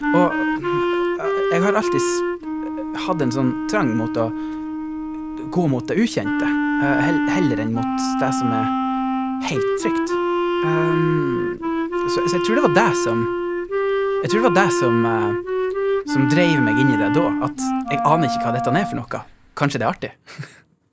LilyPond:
\new Staff \with { instrumentName = "clarinet" } { \time 4/4 \tempo 4 = 101 d'8 dis'8 f'4 g'4 f'4 | dis'1~ | dis'2~ dis'8 d'4.~ | d'4 c'2. |
g'8 e'8 f'2~ f'8 e'8 | f'2. g'4 | f'2 fis'8 g'8 d'4~ | d'4. c'8 ais2 | }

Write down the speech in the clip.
Og øh, jeg har alltid hatt en sånn trang mot å gå mot det ukjente, øh, heller enn mot det som er helt trygt. Um, så, jeg tror det var det som Jeg tror det var det som, øh, som drev meg inn i det da. At jeg aner ikke hva dette er for noe. Kanskje det er artig?